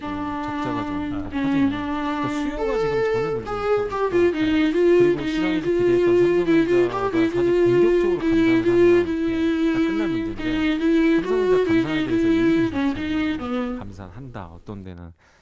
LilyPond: \new Staff \with { instrumentName = "viola" } { \time 4/4 \tempo 4 = 139 d'2. cis'4 | d'2 a'2 | gis'4 g'8 f'8 dis'4 f'4 | dis'4 f'2 e'8 f'8 |
g'8 e'8 f'2 e'4 | f'4 e'2. | dis'4 e'4 fis'4 e'8 dis'8 | e'4. cis'8 dis'4 b4 | }